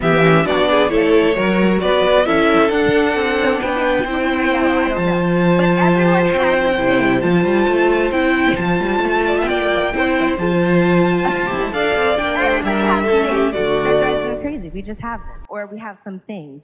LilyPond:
<<
  \new Staff \with { instrumentName = "violin" } { \time 4/4 \tempo 4 = 133 e''4 d''4 cis''2 | d''4 e''4 fis''2 | g''2. a''4~ | a''2 g''2 |
a''2 g''4 a''4~ | a''4 g''2 a''4~ | a''2 f''4 g''4 | e''2 d''2 | }
  \new Staff \with { instrumentName = "violin" } { \time 4/4 g'4 fis'8 gis'8 a'4 ais'4 | b'4 a'2. | b'4 c''2.~ | c''1~ |
c''1~ | c''8 d''16 e''16 d''4 c''2~ | c''2 d''4. c''8 | ais'4 a'8 g'8 fis'2 | }
  \new Staff \with { instrumentName = "viola" } { \time 4/4 b8 cis'8 d'4 e'4 fis'4~ | fis'4 e'4 d'2~ | d'4 e'2 f'4~ | f'2. e'4 |
f'2 e'4 f'4~ | f'2 e'4 f'4~ | f'4. g'8 a'4 d'4~ | d'4 cis'4 a2 | }
  \new Staff \with { instrumentName = "cello" } { \time 4/4 e4 b4 a4 fis4 | b4 cis'4 d'4 c'4 | b4 c'2 f4~ | f2 c'4 c4 |
f8 g8 a4 c'4 f8 g8 | a4 ais4 c'4 f4~ | f4 f'8 e'8 d'8 c'8 ais8 a8 | g4 a4 d2 | }
>>